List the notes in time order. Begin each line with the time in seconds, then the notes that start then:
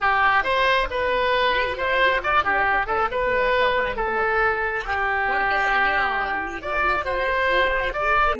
0.00 G4
0.43 C5
0.90 B4
1.77 C5
2.23 D5
2.44 G4
2.86 A4
3.11 B4
3.96 A4
4.85 G4
6.61 D5
7.04 C5
7.93 D5